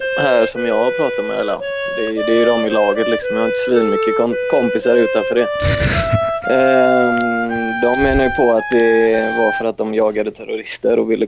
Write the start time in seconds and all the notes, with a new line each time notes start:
0.00 C5
0.54 B4
1.59 C#5
2.16 D5
2.68 C5
2.95 D5
3.21 B4
3.72 A4
4.29 B4
4.81 C5
5.35 D5
5.91 E5
6.41 F5
7.48 G5
8.55 G#5
9.11 G5